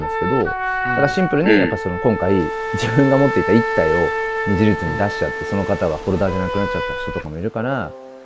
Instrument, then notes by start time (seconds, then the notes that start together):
oboe
0.00 A4
0.44 F#4
1.43 A4
6.26 B4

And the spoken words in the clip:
ですけど、だからシンプルにうん。やっぱその今回自分が持っていた1体を 二次流通に出しちゃってその方はホルダーじゃなくなっちゃった人とかもいるから